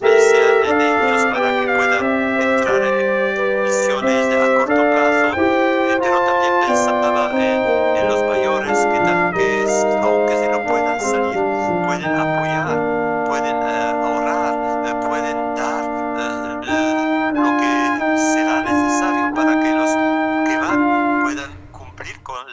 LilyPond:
<<
  \new Staff \with { instrumentName = "trumpet" } { \time 4/4 \tempo 4 = 90 e''4 f''4 g''8 f''8 e''4 | d''2 e''4 f''4 | g''4 a''4 g''2~ | g''4 f''4 dis''8 f''4.~ |
f''2 g''4 f''4~ | f''1~ | f''4 g''4 gis''4 g''4 | gis''4 g''2 f''4 | }
  \new Staff \with { instrumentName = "horn" } { \time 4/4 g'4 d''2~ d''8 c''8~ | c''4 b'4 c''4 d''4 | c''2 d''4 c''4~ | c''4 f'4 ais'4 c''4 |
ais'1~ | ais'1~ | ais'1~ | ais'1 | }
  \new Staff \with { instrumentName = "trombone" } { \time 4/4 ais'4 a'4 g'2~ | g'2. a'4 | g'4 f'2 dis'4~ | dis'4 d'4 dis'2 |
d'8 c'8 d'4 dis'4 d'4~ | d'1~ | d'4 dis'4 f'4 dis'4 | f'4 dis'2 f'4 | }
  \new Staff \with { instrumentName = "tuba" } { \time 4/4 a4 d'8 c'8 b4 c'4 | g2 c'4 d'4 | e'4 f'4 b4 c'8 ais8 | gis8 g8 gis8 f8 g4 gis4 |
ais8 gis8 g8 f8 dis4 ais4~ | ais1~ | ais4 dis'4 d'4 dis'4 | d'4 dis'2 d'4 | }
>>